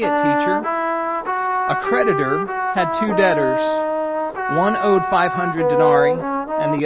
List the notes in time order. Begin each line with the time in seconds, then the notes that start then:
0.02 D4
0.63 E4
1.26 F#4
1.84 G4
2.47 F#4
2.77 E4
3.10 D#4
4.35 F#4
5.56 B3
6.19 C#4
6.47 D#4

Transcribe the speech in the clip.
it, teacher. A creditor had two debtors. One owed 500 denarii and the